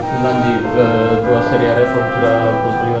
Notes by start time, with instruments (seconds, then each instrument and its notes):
0.00 bassoon D#4, clarinet D#4, flute G5
0.06 oboe A#4
0.61 bassoon A3, oboe C5, flute F5
1.20 bassoon B3, clarinet D4, oboe G4
1.76 clarinet C4, bassoon C4, flute E5
2.07 flute F5
2.36 bassoon E3, flute G5
2.70 clarinet B3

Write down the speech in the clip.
w Finlandii e, była seria reform, która pozwoliła